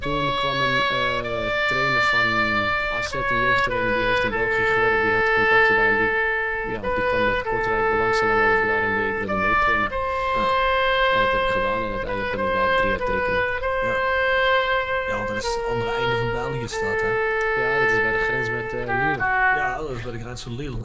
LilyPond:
\new Staff \with { instrumentName = "oboe" } { \time 4/4 \tempo 4 = 97 cis''2 d''2~ | d''4 cis''4 b'4 a'4~ | a'2. b'4 | a'2. d''4 |
c''2.~ c''8 b'8 | c''4 b'4 c''2~ | c''4 ais'2 a'4~ | a'2~ a'8 g'8 fis'4 | }